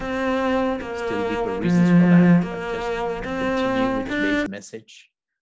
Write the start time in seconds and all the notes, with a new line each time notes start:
0.00 C4
0.80 A#3
1.63 F3
2.42 A#3
3.24 C4
4.09 D4